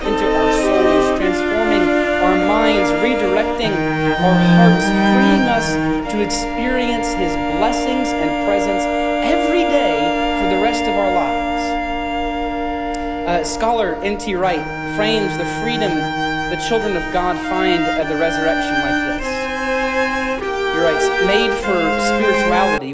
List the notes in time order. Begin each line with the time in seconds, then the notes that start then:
0.00 C4 D#4 A4 D#5
0.61 G4
1.18 D4 F4 F5
2.40 A#3 A#4
3.61 D#3 D#4 G5
4.18 F3
4.82 G3
5.41 D#3
6.01 A#3 D4 F5
14.41 D#3 D#4 G5
16.80 D#4
17.42 F5
18.01 D4 G5
19.18 C4 C5 G#5
20.39 A#3 G4 G5
21.61 G#3 C5 F5
22.21 G5
22.53 G#5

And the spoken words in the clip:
into our souls, transforming our minds, redirecting our hearts, freeing us to experience his blessings and presence every day for the rest of our lives. Uh, scholar N.T. Wright frames the freedom the children of God find at the resurrection like this. He writes, made for spirituality,